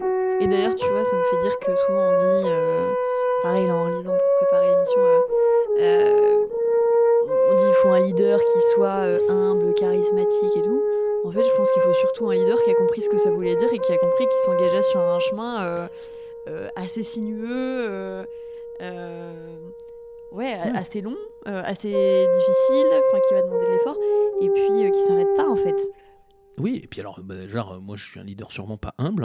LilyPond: \new Staff \with { instrumentName = "horn" } { \time 4/4 \tempo 4 = 74 fis'4 b'4 cis''4 b'4~ | b'4 cis''4 b'8 ais'8 gis'4 | ais'4 c''4 ais'4 gis'4~ | gis'2 c''4 ais'4 |
gis'8 ais'8 c''2 ais'4~ | ais'1~ | ais'2. c''4~ | c''4 ais'8 gis'8 g'2 | }